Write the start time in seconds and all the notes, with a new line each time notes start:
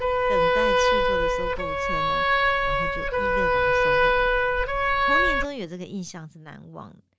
0.00 B4
1.58 C#5
3.12 B4
4.66 C#5